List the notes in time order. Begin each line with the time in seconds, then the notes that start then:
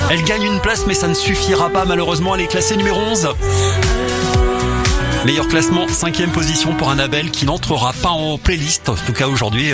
0.00 B4
0.75 G4
2.22 A4
3.39 G4
3.75 F#4
5.08 D#4
5.23 E4
6.00 D#4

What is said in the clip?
Elle gagne une place mais ça ne suffira pas malheureusement. Elle est classée numéro 11. Meilleur classement, cinquième position pour Annabelle qui n'entrera pas en playlist, en tout cas aujourd'hui